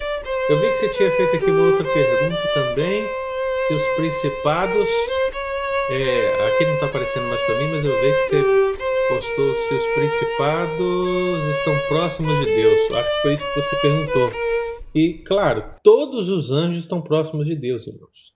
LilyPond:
\new Staff \with { instrumentName = "violin" } { \time 4/4 \tempo 4 = 130 d''8 c''4. b'4 g'4 | c''4 d''4 c''2~ | c''2 ais'4 c''8 cis''8~ | cis''4 c''2 cis''4~ |
cis''4 c''4 g'4 c''4 | ais'1 | cis''2~ cis''8 b'8 a'4 | d''4 cis''4. b'8 ais'4 | }